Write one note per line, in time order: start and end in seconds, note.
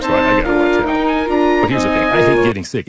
0.00 0.44 C4
0.00 0.43 D#4
0.00 0.42 C5
0.00 0.44 A5
0.43 0.83 D4
0.43 0.85 F4
0.43 1.70 A#4
0.43 0.86 F5
0.83 1.26 D#4
0.83 1.25 D#4
0.83 1.07 G5
1.07 1.28 G#5
1.25 1.69 D4
1.25 1.67 F4
1.25 1.70 A#5
1.69 2.12 C4
1.69 2.11 D#4
1.69 2.35 D#5
1.69 2.52 G#5
2.11 2.52 A#3
2.11 2.52 F4
2.35 2.52 C#5